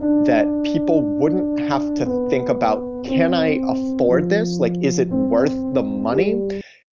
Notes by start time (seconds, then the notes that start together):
0.00 D4
2.05 B3
3.08 C4
4.08 F3
5.10 C4
6.11 G3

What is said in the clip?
that people wouldn't have to think about can I afford this? Like, is it worth the money?